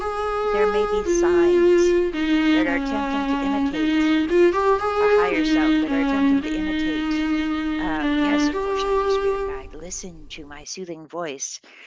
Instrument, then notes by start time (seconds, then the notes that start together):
viola
0.00 G#4
1.05 F4
2.13 D#4
2.65 C#4
3.73 D#4
4.29 F4
4.52 G4
4.79 G#4
5.31 D#4
5.87 C#4
6.42 D#4
8.00 D4
8.53 G4